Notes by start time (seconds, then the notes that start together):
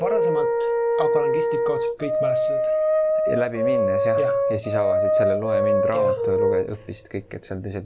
0.00 A#4
2.00 D#5
3.54 C#5
4.63 D#5
5.41 C#5
5.92 C5
6.17 A#4